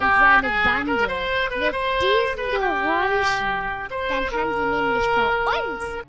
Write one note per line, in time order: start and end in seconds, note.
0.00 0.42 G4
0.42 0.85 G#4
0.86 1.08 A#4
1.08 1.50 C5
1.50 1.71 B4
1.71 2.36 C5
2.37 2.59 B4
2.60 3.89 G4
3.90 4.31 C5
4.31 6.04 A#4